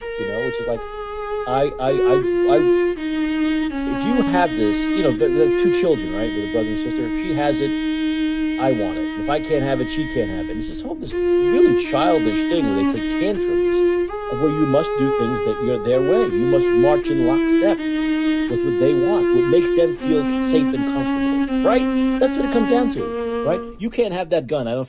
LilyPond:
\new Staff \with { instrumentName = "viola" } { \time 4/4 \tempo 4 = 81 ais'4 gis'4. fis'8 f'4 | dis'4 cis'4 dis'4 f'4 | dis'1~ | dis'2. f'4 |
dis'4 cis'8 dis'8 f'4 gis'4~ | gis'4. fis'8 f'4 e'4 | dis'4 f'2 c'4 | cis'4 c'4 cis'4 ais4 | }